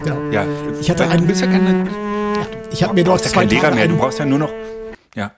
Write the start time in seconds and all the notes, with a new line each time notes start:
0.00 D3
0.92 E3
1.24 F#3
1.88 G#3
2.45 A3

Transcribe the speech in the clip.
Genau. Ja. Ich hatte einen- du bist ja keine. Ja, ich habe mir dort ja zwei kein Lehrer Tage mehr. Du einen, brauchst ja nur noch. Ja.